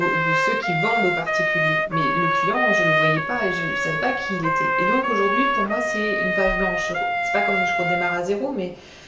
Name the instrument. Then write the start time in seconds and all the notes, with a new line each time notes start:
trumpet
0.00 C5
0.62 F5
1.25 D#5
1.91 C#5
2.53 D#5
3.16 C#5
4.43 C5
5.02 C#5
5.69 D#5
6.94 F5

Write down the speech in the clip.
de ceux qui vendent aux particuliers. Mais le client, je ne le voyais pas et je ne savais pas qui il était. Et donc aujourd'hui, pour moi, c'est une page blanche. C'est pas comme je redémarre à zéro, mais